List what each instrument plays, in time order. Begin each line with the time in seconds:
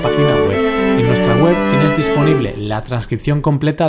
0.00 cello D3, viola A3, violin F#4 D5
0.49 cello A3, viola C4, violin A4 E5
0.76 cello G3
1.01 cello F#3, viola D4, violin D5
1.50 cello G3, violin B4 E5
1.96 cello A3, viola C#4, violin A4
2.20 violin G4